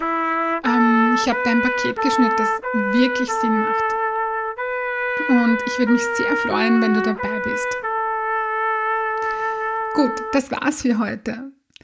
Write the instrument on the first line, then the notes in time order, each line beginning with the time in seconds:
trumpet
0.00 E4
0.64 A4
1.30 B4
1.96 A4
2.62 B4
3.27 A4
4.57 B4
5.86 A#4
6.50 F#4
7.18 B4
7.83 A4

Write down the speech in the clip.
Ähm, ich habe da ein Paket geschnürt, das wirklich Sinn macht. Und ich würde mich sehr freuen, wenn du dabei bist. Gut, das war's für heute.